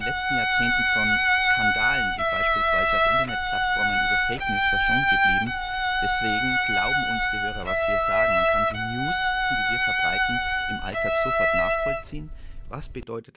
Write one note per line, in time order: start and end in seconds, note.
0.00 2.18 F#5
2.18 3.27 E5
3.28 4.37 F#5
4.39 5.46 G5
5.46 7.64 F#5
7.66 8.73 E5
8.73 10.91 F#5
10.93 12.02 E5